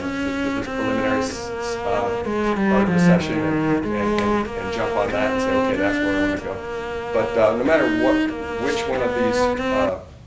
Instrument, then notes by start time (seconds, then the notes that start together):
cello
0.00 C#4
0.65 C4
1.31 A#3
2.25 G#3
2.56 G3
2.87 F3
3.19 D#3
3.83 G#3
4.45 A#3
5.11 C4
5.74 D4
6.37 A#3
7.69 D#4
8.29 A#3
8.96 B3
9.57 C4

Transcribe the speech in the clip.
know, the, the, this preliminary uh, part of the session and, and, and, and jump on that and say, okay, that's where I want to go. But uh, no matter what, which one of these uh,